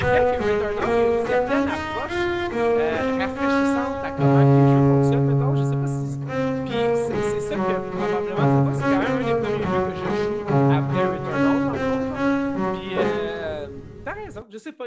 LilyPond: \new Staff \with { instrumentName = "double bass" } { \time 4/4 \tempo 4 = 143 b4 gis4 ais4 b8 cis'8 | dis'4 f'4 ais4 c'4 | cis'2 cis2~ | cis2. c'4 |
ais4 gis4 fis4 gis4 | cis4 cis'8 c'8 ais8 gis8 fis4 | gis4 cis4 fis4 cis'4 | c'4 cis'4 fis4 gis4 | }